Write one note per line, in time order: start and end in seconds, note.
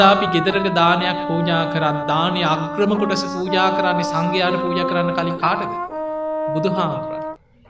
0.00 0.49 F#4
0.49 0.97 E4
0.97 2.94 D4
2.96 3.45 C#4
3.45 4.42 D4
4.42 5.40 C4
5.40 5.89 F4
5.90 7.36 D#4